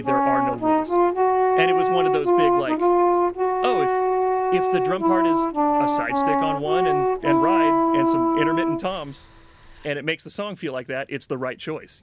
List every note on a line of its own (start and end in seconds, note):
0.00 0.55 C#4
0.58 0.86 D#4
0.86 1.12 F4
1.12 2.21 F#4
2.21 2.62 F4
2.65 2.76 D#4
2.76 3.31 F4
3.33 4.97 F#4
4.97 5.51 E4
5.51 6.05 D4
6.05 6.60 C#4
6.62 7.17 F#4
7.19 8.84 E4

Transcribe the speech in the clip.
There are no rules, and it was one of those big like, oh, if if the drum part is a side stick on one and and ride and some intermittent toms, and it makes the song feel like that, it's the right choice.